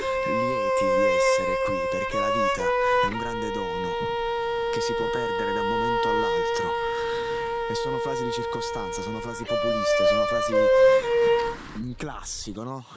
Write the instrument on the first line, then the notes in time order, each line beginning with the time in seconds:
violin
0.00 C5
2.11 C#5
2.58 B4
3.12 A#4
9.47 D5
10.52 C5
11.02 A#4